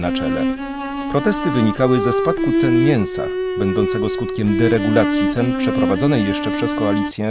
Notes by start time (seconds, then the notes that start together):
0.01 C4
0.57 C#4
1.16 D4
1.78 G4
2.36 E4
2.95 F#4
4.47 E4
4.76 D4
5.35 C4
5.94 D4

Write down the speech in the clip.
na czele. Protesty wynikały ze spadku cen mięsa, będącego skutkiem deregulacji cen przeprowadzonej jeszcze przez koalicję